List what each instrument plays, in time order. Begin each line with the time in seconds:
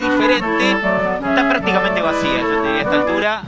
0.00 bassoon B3, clarinet D4, oboe F#4, flute B4
0.20 oboe G#4
0.38 bassoon A3, clarinet E4, oboe A4, flute C#5
0.59 bassoon G3
0.81 bassoon F#3, clarinet A3, flute D5
1.03 clarinet B3
1.19 bassoon C#3, clarinet C#4, oboe G#4, flute E5
1.61 bassoon F#3, clarinet B3, oboe A4, flute D5
1.84 clarinet A3
2.01 bassoon G#3, clarinet E4, oboe B4
2.40 bassoon A3, oboe A4, flute C#5
2.63 oboe G4
2.81 bassoon B3, clarinet D4, oboe F#4, flute D5
3.04 clarinet E4, oboe G#4